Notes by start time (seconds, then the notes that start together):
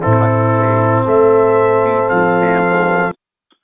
0.00 A2 C4 E4 A4
1.05 A3 A4 E5
2.09 F3 F5